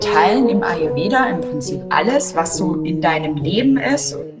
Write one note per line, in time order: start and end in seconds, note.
0.00 0.40 G#3
0.40 0.82 A#3
0.84 1.65 B3
1.65 2.49 F#3
2.54 3.39 D#3
3.40 4.23 C#3